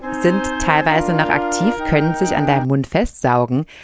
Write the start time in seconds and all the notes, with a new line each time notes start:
0.00 C4 D#4 C5 G#5
0.87 D4 F4 A#4 F5
1.77 D#4 G5
2.22 D4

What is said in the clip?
sind teilweise noch aktiv, können sich an deinem Mund festsaugen